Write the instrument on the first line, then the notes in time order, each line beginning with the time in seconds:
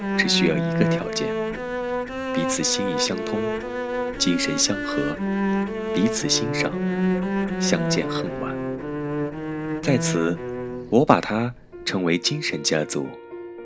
cello
0.00 G3
0.24 F#3
0.52 E3
1.02 A3
1.55 B3
2.08 C4
2.58 B3
3.09 A3
3.61 B3
4.16 C#4
4.65 D4
5.17 G3
5.67 A3
6.20 D3
6.71 F#3
7.22 G3
7.49 F#3
7.75 E3
8.00 D3
8.27 C3
8.80 D3
9.32 D#3
9.83 E3
10.34 B2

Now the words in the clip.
只需要一个条件。彼此心意相通，精神相合，彼此欣赏，相见恨晚。在此，我把它称为精神家族。